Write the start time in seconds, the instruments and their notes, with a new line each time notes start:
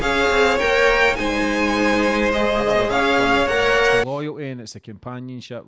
0.00 cello C#4, viola G#4, violin C#5 F5
0.29 cello C4
0.59 cello A#3, viola A#4, violin G5
1.15 cello G#3, viola D#4, violin C5 G#5
2.32 viola G#4, violin D#5
2.89 cello C#4, violin C#5 F5
3.46 cello A#3, viola A#4, violin F#5